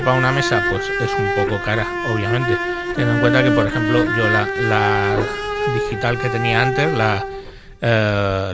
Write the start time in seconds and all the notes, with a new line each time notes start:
0.00 F4
0.73 G4
1.49 F4
2.95 D4
3.70 D#4
4.06 F4
4.41 G4
5.20 G#4
5.92 G4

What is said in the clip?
para una mesa, pues es un poco cara, obviamente. Teniendo en cuenta que, por ejemplo, yo la, digital que tenía antes, la, eh,